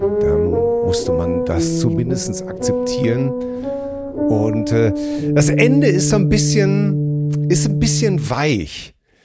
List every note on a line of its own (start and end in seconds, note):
0.00 0.50 G#3
0.51 1.03 A#3
1.05 1.52 B3
1.52 2.04 E3
2.07 2.59 F#3
2.60 3.62 B3
3.62 4.14 C#4
4.17 5.18 D4
5.18 8.28 D3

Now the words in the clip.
da musste man das zumindest akzeptieren. Und äh, das Ende ist so ein bisschen, ist ein bisschen weich.